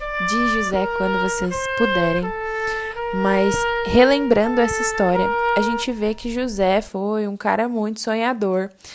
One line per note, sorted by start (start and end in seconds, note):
0.00 0.73 D5
0.74 1.47 A#4
1.50 2.22 C5
2.22 2.95 A4
2.95 4.41 A#4
4.42 5.13 A4
5.13 5.86 A#4